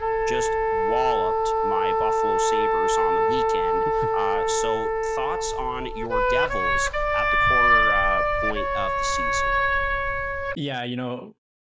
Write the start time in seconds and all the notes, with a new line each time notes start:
0.00 A4
6.09 B4
6.49 C#5
6.92 D5
8.54 C#5